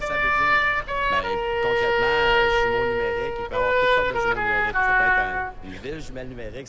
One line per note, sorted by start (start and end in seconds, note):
0.00 0.82 D5
0.86 1.22 C#5
1.22 3.48 A#4
3.52 4.14 B4
4.14 4.34 A#4
4.35 4.73 G#4
4.73 5.55 F#4